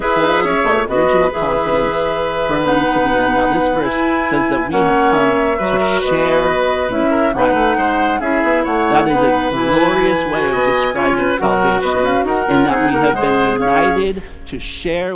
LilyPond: <<
  \new Staff \with { instrumentName = "flute" } { \time 4/4 \tempo 4 = 137 e''2 dis''4 e''4~ | e''2 fis''2~ | fis''8. gis''2 fis''4 e''16~ | e''4.~ e''16 dis''2 e''16~ |
e''8. fis''2 e''4 fis''16~ | fis''4.~ fis''16 gis''2~ gis''16~ | gis''2 fis''4 dis''8 f''8 | fis''2. f''4 | }
  \new Staff \with { instrumentName = "oboe" } { \time 4/4 b'4 cis''4 b'2~ | b'1~ | b'2~ b'8. cis''4~ cis''16~ | cis''8. b'8 ais'8 b'2~ b'16~ |
b'16 ais'8 b'4 c''4 gis'4 cis''16~ | cis''8. b'2.~ b'16 | dis''4 cis''8 b'8 ais'4 b'4 | ais'4 gis'8 ais'8 c''4 cis''4 | }
  \new Staff \with { instrumentName = "clarinet" } { \time 4/4 gis'2 fis'4 gis'4~ | gis'2 dis'2~ | dis'8. e'2 cis'4~ cis'16~ | cis'8. fis'2. e'16~ |
e'8. dis'2 e'4~ e'16~ | e'8. dis'4 e'4.~ e'16 fis'8~ | fis'4 f'4 fis'2~ | fis'8 f'8 dis'4 gis'2 | }
  \new Staff \with { instrumentName = "bassoon" } { \time 4/4 e'8 dis'8 cis'8 a8 b4 e4~ | e2 b2~ | b8. e'2 ais4~ ais16~ | ais8. fis4 b2 cis'16~ |
cis'8. b8 a8 gis4 cis'8 b8 a16~ | a8. b4 e2~ e16 | b4 cis'4 fis4 b8 cis'8 | dis'8 cis'8 c'8 ais8 gis4 cis'4 | }
>>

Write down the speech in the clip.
hold our original confidence firm to the end. Now, this verse says that we have come to share in Christ. That is a glorious way of describing salvation, in that we have been united to share